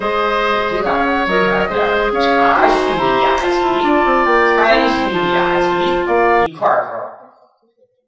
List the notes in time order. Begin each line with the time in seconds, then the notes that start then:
0.00 G#3 G#4 C5 D#5
0.84 C#4 C#5 F5
1.05 F#5
1.26 F#3 A#4 D#5
1.69 G#3 G#4 C5
2.12 C#4 C#5 F5
2.54 D#4 F#4 C5 G5
2.77 G#5
2.97 E4 G4 A#5
3.40 F4 A5
3.62 E4
3.82 D4 D5
4.05 C4
4.25 A#3 G5
4.67 C4 E4 C5
5.10 F3 F4 A5
6.06 A#3 D5 F5